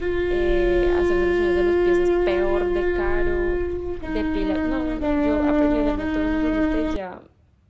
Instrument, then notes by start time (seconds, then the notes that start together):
viola
0.00 F4
4.01 D#4
5.00 D4
5.98 D#4